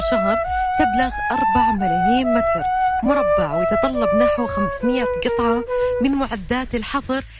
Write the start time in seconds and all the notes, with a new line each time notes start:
0.00 E5
0.44 F#5
1.10 G#5
1.32 A5
1.78 F#5
2.23 E5
2.58 F#5
3.04 D5
3.49 E5
3.93 D5
4.36 C#5
4.80 B4
5.25 A#4
5.67 B4